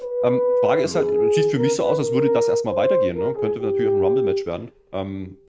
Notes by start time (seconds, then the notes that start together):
0.00 B4
0.90 G#4
1.56 A#4
1.78 B4
1.99 A#4
2.68 C5
3.15 A#4
3.35 G#4
3.58 G4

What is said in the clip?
Ähm, Frage ist Ja. halt, sieht für mich so aus, als würde das erstmal weitergehen. Ne? Könnte natürlich auch ein Rumble-Match werden. Ähm,